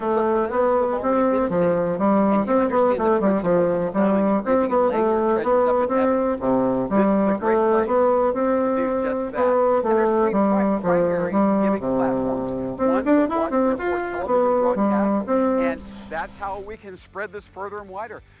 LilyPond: \new Staff \with { instrumentName = "bassoon" } { \time 4/4 \tempo 4 = 122 a4 b4 c'4 f4 | g4 c'8 b8 a8 g8 f4 | g4 c'8 b8 a4 b4 | c'4 c4 g4 a4 |
b4 c'2 b4 | a4 g4 f4 g4 | c2 c'8 d'8 e'8 c'8 | f'4 b4 g4 c'4 | }